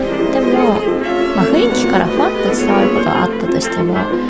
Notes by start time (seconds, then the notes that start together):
0.00 G#3 G#4 C5 D#5
1.02 C#4 C#5 E5
1.52 A#3 F#4 F#5
2.04 B3 B4 D#5
2.56 F4 G#4 C#5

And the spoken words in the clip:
でも、まあ、雰囲気からふわっと伝わることはあったとしても